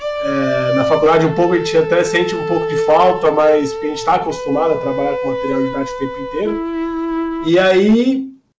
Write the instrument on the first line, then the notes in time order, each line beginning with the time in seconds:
violin
0.00 D5
1.07 A4
4.30 B4
6.44 E4